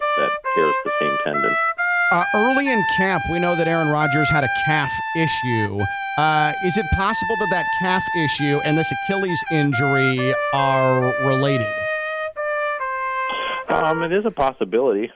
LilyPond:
\new Staff \with { instrumentName = "trumpet" } { \time 4/4 \tempo 4 = 136 d''4 c''4 d''4 e''4 | f''4 g''4 a''4 g''4~ | g''4 f''4 g''4 a''4~ | a''4 g''2. |
a''2. g''4~ | g''4 a''8 g''8 f''4 d''4 | c''4 d''4 dis''2 | d''4 c''2 ais'4 | }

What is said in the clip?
that tears the same tendon. Uh, early in camp, we know that Aaron Rodgers had a calf issue. Uh, is it possible that that calf issue and this Achilles injury are related? Um, it is a possibility.